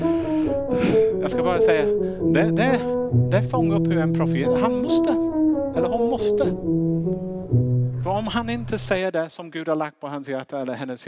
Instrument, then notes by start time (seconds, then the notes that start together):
tuba
0.00 E4
0.23 D#4
0.46 C#4
0.68 B3
0.90 A3
1.11 F#3
1.31 B3
1.54 A3
1.76 G#3
1.97 F#3
2.21 E3
2.66 B3
3.11 B2
3.53 E3
4.43 B3
4.87 E4
5.30 D#4
5.52 C#4
5.75 B3
5.96 A#3
6.18 G#3
6.43 F#3
6.63 E3
7.04 F#3
7.51 B2